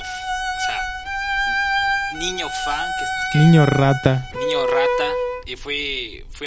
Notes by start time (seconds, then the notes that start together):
0.00 F#5
1.05 G5
2.14 F#5
4.33 B4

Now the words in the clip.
o sea, niño fan, que, que- Niño rata. niño rata, y fui, fui